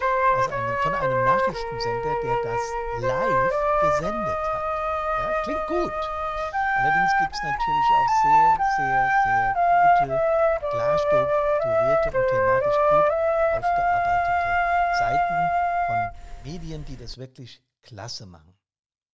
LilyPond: \new Staff \with { instrumentName = "flute" } { \time 4/4 \tempo 4 = 119 c''4 cis''4 c''4 ais'4~ | ais'2 c''4 d''4 | dis''1~ | dis''4 g''4. gis''8 ais''4 |
a''4 g''2 f''4 | e''4 d''2 e''4 | c''4 d''4 e''4 f''4~ | f''1 | }